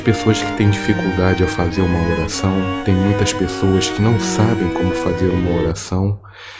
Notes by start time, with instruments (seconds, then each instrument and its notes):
0.00 cello A#3, viola D4, violin A#4 F5
0.29 cello G#3
0.60 cello G3, viola D#4, violin G5
0.86 cello F3
1.17 cello D#3
1.71 cello G#3, violin B4 G#5
2.30 cello A#3, viola C#4, violin C#5 F#5
2.84 cello B3, viola D#4, violin B4
3.42 cello A#3, viola C#4, violin F#4
3.73 viola D#4
4.01 cello F#3, viola E4, violin A#4
4.59 cello B3, violin B4
5.14 cello B2, viola D#4
5.42 violin A4